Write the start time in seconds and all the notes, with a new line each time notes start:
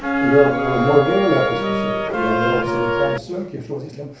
0.00 C#4 G#4 F5
0.52 G#4 C#5
0.78 C4
1.06 A#3 A#4
1.36 G#3
1.56 G3 D#5
2.11 A3 F4 C5 F5
2.62 A#3 A#4 C#5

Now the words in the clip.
Leur morveux, là, parce que c'est, l'Europe, ce n'est pas les seuls qui choisissent